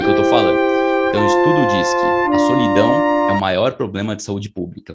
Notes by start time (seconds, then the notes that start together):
0.00 E4 G4 C5 G5
1.13 F4 A5
2.24 D4 D5
2.31 A#5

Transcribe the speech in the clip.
o que eu estou falando. Então, o estudo diz que a solidão é o maior problema de saúde pública.